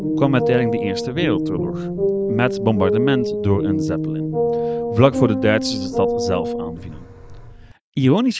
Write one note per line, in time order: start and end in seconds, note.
0.00 0.37 D#3
0.37 1.16 A#3
1.17 1.56 D#3
1.57 1.96 F3
1.96 2.74 G3
2.74 3.53 G#3
3.54 4.32 D#3
4.32 5.11 A#3
5.12 5.91 C4
5.92 6.71 A#3